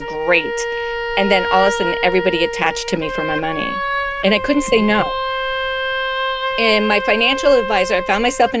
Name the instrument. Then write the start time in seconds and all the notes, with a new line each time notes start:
oboe
0.00 A#4
3.00 C5
3.42 C#5
4.26 C5